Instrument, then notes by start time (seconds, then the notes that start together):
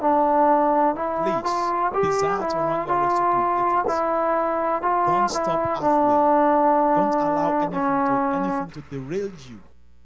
trombone
0.00 D4
0.95 E4
1.43 F4
1.94 G4
2.39 E4
2.88 F4
3.87 E4
4.82 F4
5.33 E4
5.80 D4
7.72 C#4